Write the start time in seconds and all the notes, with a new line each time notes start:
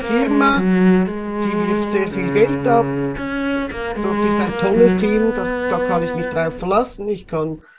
0.00 A#3
0.26 G#3
0.56 F#3
1.06 G#3
2.10 C#3
3.17 C#4
3.71 A#3
3.95 G#3
4.47 A#3
4.75 F#3
5.00 B3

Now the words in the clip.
Firma, die wirft sehr viel Geld ab, Dort ist ein tolles Team, das, da kann ich mich drauf verlassen. Ich kann